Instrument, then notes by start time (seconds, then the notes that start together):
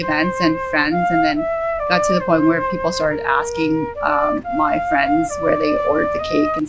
flute
0.01 C5
0.90 F5
1.35 E5
1.79 D5
2.19 C5
3.09 A#4
3.95 D5
4.43 F5
5.29 D5
6.17 D#5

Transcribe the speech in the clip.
events and friends, and then got to the point where people started asking um, my friends where they ordered the cake and